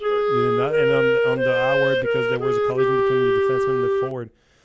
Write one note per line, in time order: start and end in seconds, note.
0.00 0.69 G#4
0.69 1.37 A#4
1.37 2.03 C5
2.03 2.38 A#4
2.39 2.73 G#4
2.75 4.11 G4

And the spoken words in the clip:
Sorry. You did not. And on the, on the hour because there was a collision between your defenseman and the forward.